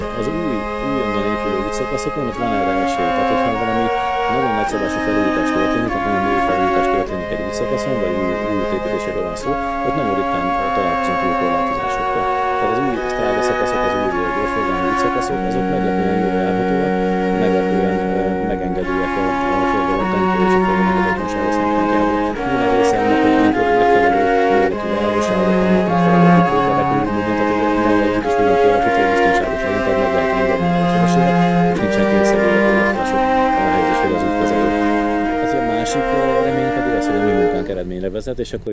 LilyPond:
<<
  \new Staff \with { instrumentName = "flute" } { \time 4/4 \tempo 4 = 51 dis''2 f''4 fis''8. g''16 | gis''4 f''4 dis''2 | f''2 fis''4 gis''4~ | gis''8 fis''2.~ fis''8 |
gis''4 ais''4 gis''4 fis''4 | f''4 dis''4 f''8 fis''8 gis''4 | f''4 e''4 f''4 d''4 | g''4 f''2. | }
  \new Staff \with { instrumentName = "viola" } { \time 4/4 c''2 cis''2 | dis''4 cis''4 c''2 | cis''2. dis''4 | cis''4 ais'2. |
cis''2 c''4 ais'4 | gis'8 ais'8 c''4 cis''4 c''4 | gis'8 ais'8 c''2 ais'4 | c''2 ais'4. gis'8 | }
  \new Staff \with { instrumentName = "cello" } { \time 4/4 gis'2. ais'4 | dis'4 f'8 fis'8 gis'2~ | gis'2 fis'2 | f'4 cis'2. |
f'4 fis'8 f'8 dis'4 cis'8 dis'8 | f'8 fis'8 gis'2 dis'4 | cis'8 f'8 g'4 gis'4 g'8 f'8 | dis'2~ dis'8 c'8 d'4 | }
  \new Staff \with { instrumentName = "cello" } { \time 4/4 gis2 cis'8 c'8 ais4 | c'4 cis'4 gis2 | cis'4 c'4 ais4 b4 | cis'4 fis2. |
cis'4 fis4 gis4 ais8 c'8 | cis'4 gis8 fis8 f8 cis8 gis4 | cis'4 c'4 f4 g4 | c'8 ais8 gis4 ais2 | }
>>